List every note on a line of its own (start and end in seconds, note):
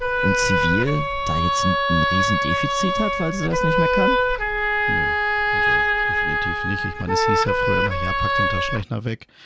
0.00 0.86 B4
0.86 3.51 C#5
3.51 4.39 B4
4.39 7.03 G#4
7.07 7.46 A4
7.46 7.89 B4
7.89 8.78 C#5